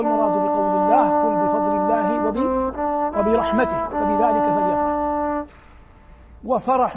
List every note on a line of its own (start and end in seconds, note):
0.00 2.34 D4
2.34 2.73 C4
2.73 3.12 D4
3.12 3.90 E4
3.91 5.47 D4